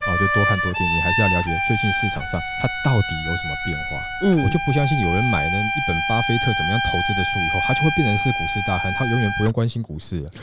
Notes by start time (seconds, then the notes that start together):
0.01 D5
0.73 A5
1.46 G5
2.20 F#5
4.36 G5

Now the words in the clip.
哦，就多看多听，你还是要了解最近市场上它到底有什么变化。嗯，我就不相信有人买那一本巴菲特怎么样投资的书以后，他就会变成是股市大亨，他永远不用关心股市了。